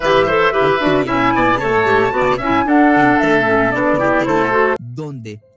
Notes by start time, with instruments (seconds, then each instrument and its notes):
0.00 bassoon E3, clarinet G4, oboe B4, flute E5
0.26 clarinet A4, oboe C5
0.52 bassoon E4, clarinet G4, oboe B4
0.80 bassoon D4, clarinet F#4
1.04 bassoon C#4, clarinet E4, oboe E5, flute G#5
1.34 bassoon B3, oboe D5
1.57 bassoon A3, clarinet A4, oboe C#5, flute A5
1.85 clarinet G4
2.10 bassoon B3, clarinet F#4, oboe D5
2.37 bassoon C#4, clarinet E4, oboe E5, flute G#5
2.65 clarinet D4, bassoon D4, oboe A4, flute F#5
3.18 bassoon A3, flute E5
3.44 clarinet C#4
3.71 bassoon B3, clarinet D4, flute D5
3.98 clarinet E4, oboe G4
4.24 bassoon A3, oboe A4, flute C5
4.50 clarinet F#4